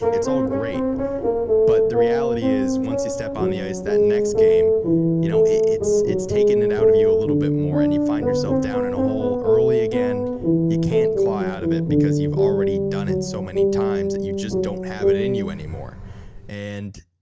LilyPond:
\new Staff \with { instrumentName = "tuba" } { \time 4/4 \tempo 4 = 124 ais8 c'8 cis'8 c'8 cis'8 ais8 a4 | ais4 c'4 cis'4 fis4 | gis4 a4 e4 a4 | gis8 fis8 gis4 a4 d4 |
d'4 b8 c'8 b8 c'8 b8 a8~ | a8 b4 e4 a8 g8 fis8 | e8 d4 g4. fis4 | g2 fis4 g4 | }